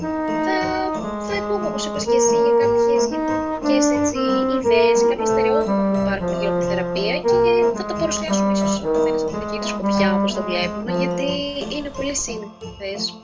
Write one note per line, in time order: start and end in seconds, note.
0.00 1.02 D#4
1.02 2.05 G#3
2.05 3.08 A#3
3.09 3.61 D#4
3.61 4.13 D4
4.13 4.63 C4
4.63 5.14 A#3
5.17 5.65 A3
5.65 6.16 G3
6.19 7.22 F3
7.22 7.73 A#3
7.73 8.24 G#3
8.27 8.79 G3
8.82 9.31 D#3
9.31 9.81 G#3
9.81 10.32 G3
10.32 10.84 G#3
10.86 11.38 F3